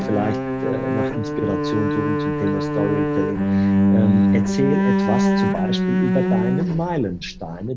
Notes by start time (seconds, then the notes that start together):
0.00 C3
1.12 D3
3.35 G2
4.44 G3
5.56 F#3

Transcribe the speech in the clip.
vielleicht äh, nach Inspiration suchen zum Thema Storytelling. Ähm, erzähl etwas zum Beispiel über deine Meilensteine,